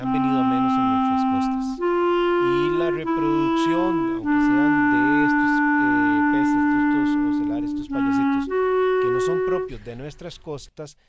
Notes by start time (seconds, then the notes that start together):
0.00 C4
1.77 F4
3.03 E4
4.21 D4
7.87 C#4
8.47 F#4